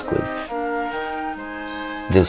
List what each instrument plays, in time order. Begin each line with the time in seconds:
0.00 bassoon C4, clarinet D#4, oboe G4, flute D#5
0.47 bassoon A#3, clarinet D4, oboe A#4, flute F5
0.91 bassoon D#3, clarinet D#4, flute G5
1.35 bassoon G#3, oboe C5, flute G#5